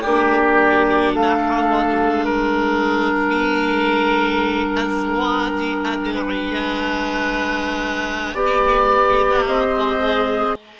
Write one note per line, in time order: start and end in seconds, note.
0.00 1.13 A#3
0.00 8.34 D4
0.00 1.11 G4
0.00 1.14 D5
1.13 2.23 A3
1.13 2.25 A4
1.13 2.26 F5
2.23 8.33 G3
2.23 6.13 A#4
2.23 9.45 G5
6.14 8.33 B4
8.33 9.44 B3
8.33 10.01 G4
8.33 9.44 D5
9.45 10.56 C4
9.45 10.56 C5
9.45 10.56 D#5
10.02 10.56 G#4